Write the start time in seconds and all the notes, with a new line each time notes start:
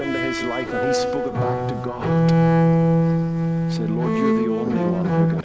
0.00 E4
0.69 B3
1.35 B2
2.04 E3
4.04 A3
4.73 F3
5.07 E3